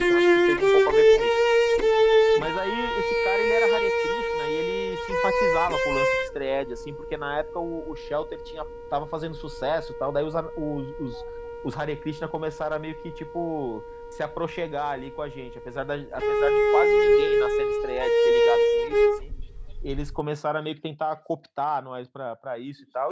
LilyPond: \new Staff \with { instrumentName = "violin" } { \time 4/4 \tempo 4 = 100 f'4 g'8 a'8 ais'4 a'4 | ais'1~ | ais'8 b'4 c''4 ais'4.~ | ais'1~ |
ais'1~ | ais'1~ | ais'2. gis'4~ | gis'2 ais'4. gis'8 | }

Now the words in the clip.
Então acho que teve um pouco a ver com isso. Sim. Mas aí, esse cara, ele era Hare Krishna e ele simpatizava com o lance de Stred, assim, porque na época o, o Shelter tinha, tava fazendo sucesso tal, daí os, os, os, os Hare Krishna começaram a meio que, tipo, se aproxegar ali com a gente. Apesar, da, apesar de quase ninguém na cena estreia de ser ligado com isso, assim, eles começaram a meio que tentar cooptar nós para isso e tal.